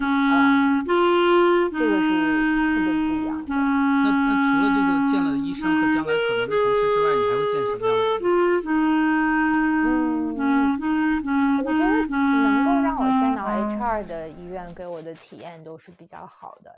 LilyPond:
\new Staff \with { instrumentName = "clarinet" } { \time 4/4 \tempo 4 = 139 cis'2 f'2 | dis'1 | cis'1~ | cis'4 dis'4 ais'4 gis'4~ |
gis'2 a'4 f'4 | dis'1 | cis'4 dis'4 cis'4 dis'4 | cis'2 c'4 gis4 | }